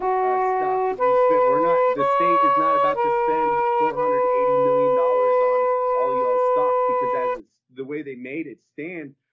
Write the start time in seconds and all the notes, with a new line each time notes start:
0.00 F#4
0.97 B4
1.95 C#5
2.94 A#4
3.93 B4